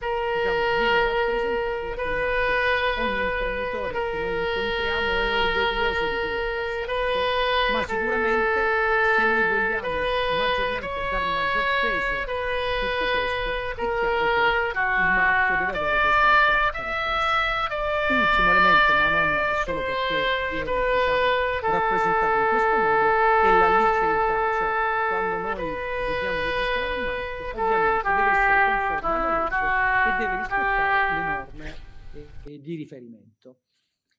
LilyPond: \new Staff \with { instrumentName = "oboe" } { \time 4/4 \tempo 4 = 61 ais'2 b'2 | ais'2. b'4 | a'2 b'4 cis''4~ | cis''8 b'4. ais'4 fis'4 |
d''4 e''4 d''2 | c''4 b'4 a'2~ | a'2 b'2 | a'8 g'4 e'8 fis'4 g'4 | }